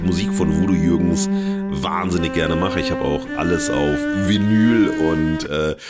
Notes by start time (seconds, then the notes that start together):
0.01 G3
2.16 C4
3.27 D4
4.33 D#4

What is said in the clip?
Musik von Voodoo Jürgens wahnsinnig gerne mache. Ich habe auch alles auf Vinyl und äh,